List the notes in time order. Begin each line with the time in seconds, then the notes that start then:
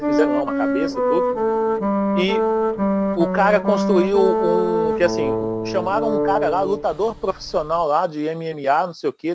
0.00 D4
0.44 C#4
0.93 B3
1.34 A3
1.79 G3
2.27 A3
2.77 G3
3.17 F#3
3.62 G3
4.12 A3
5.00 A2
5.90 D3